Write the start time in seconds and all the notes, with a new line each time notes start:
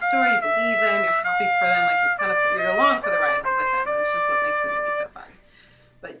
0.00 F5
0.41 E5
1.24 F5
2.18 D5
2.58 D#5
3.02 D5
3.44 C5
3.85 D5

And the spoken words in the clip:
story. You believe them, you're happy for them, like you're kind of you're along for the ride with them, and it's just what makes the movie so fun. But